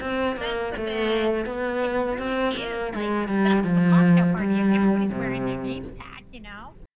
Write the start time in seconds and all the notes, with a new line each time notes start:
0.00 C4
0.36 A#3
0.76 A3
1.45 B3
2.18 C4
2.56 A#3
2.95 G#3
3.28 G3
3.63 F3
4.38 G3
5.09 C3